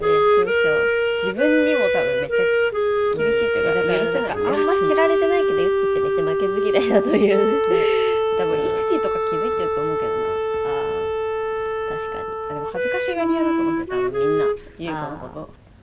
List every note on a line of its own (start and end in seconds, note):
0.01 0.44 G#4
0.44 1.35 A#4
1.36 2.27 B4
2.28 2.72 A#4
2.72 3.15 G#4
3.15 4.29 A#4
4.33 4.54 G#4
4.54 7.27 G4
7.29 12.74 A4
12.74 13.16 B4
13.16 13.84 E4
13.87 14.10 F#4
14.10 14.56 G#4